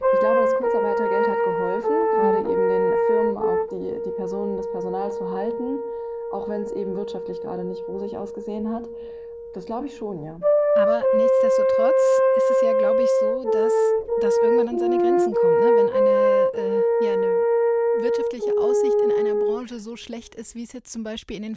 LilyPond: \new Staff \with { instrumentName = "horn" } { \time 4/4 \tempo 4 = 98 c''4 ais'2 a'4 | ais'4. a'8 ais'2~ | ais'1~ | ais'1~ |
ais'4 d''4 c''2~ | c''2 a'4 ais'4 | f'4 ais'4 c''4 ais'4~ | ais'2 gis'2 | }